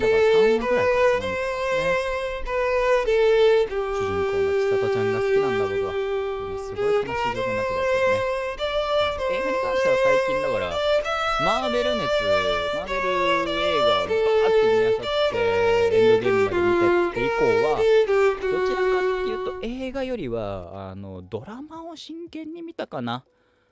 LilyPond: \new Staff \with { instrumentName = "violin" } { \time 4/4 \tempo 4 = 98 a'4 b'4 c''2 | b'4 a'4 g'2~ | g'2. gis'8 ais'8 | c''2 d''4 c''4~ |
c''4. d''8 e''4 d''4~ | d''4 cis''4 d''4 a'4~ | a'8 d''8 ais'4 a'8 g'8 f'4 | ais'4 a'8 g'8 fis'2 | }